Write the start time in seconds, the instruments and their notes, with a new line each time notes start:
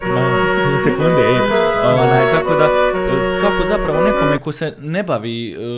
0.00 bassoon F#3, clarinet F#4, oboe A#4, flute C#5
0.96 bassoon B3, oboe B4, flute D#5
1.48 bassoon A#3, clarinet G#4, flute E5
1.73 bassoon G#3
1.95 bassoon A#3, clarinet F#4, oboe C#5, flute F#5
2.19 flute E5
2.43 bassoon B3, oboe B4, flute D5
2.92 bassoon F#3, oboe A#4, flute C#5
3.90 bassoon B3, oboe B4, flute D5
4.13 bassoon C#4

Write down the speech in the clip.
Ma, sekunde, e. Onaj, tako da, e, kako zapravo nekome ko se ne bavi e,